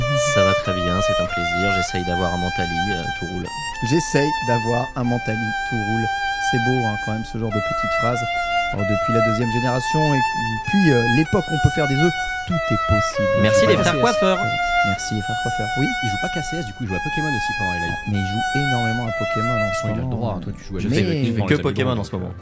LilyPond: \new Staff \with { instrumentName = "violin" } { \time 4/4 \tempo 4 = 96 d''4 dis''4 f''4 g''4~ | g''4. ais''8 a''2 | g''1 | e''4 f''4 e''4 a''4~ |
a''4 gis''4 fis''2 | e''4 cis''4 dis''4 f''4 | fis''2. gis''4~ | gis''4 fis''4. e''4. | }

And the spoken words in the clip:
Ça va très bien, c'est un plaisir, j'essaye d'avoir un mentali, euh, tout roule. J'essaye d'avoir un mentali, tout roule. C'est beau hein, quand même ce genre de petites phrases. Alors, depuis la deuxième génération et puis euh, l'époque où on peut faire des œufs, tout est possible. Merci les frères KCS. coiffeurs Merci les frères coiffeurs. Oui, Il joue pas KCS, du coup il joue à Pokémon aussi pendant les lives. De mais il joue énormément à Pokémon en ce façon, il a le moment. droit. hein. Toi tu joues à Je Mais- fais, fais Devant que Pokémon en ce moment.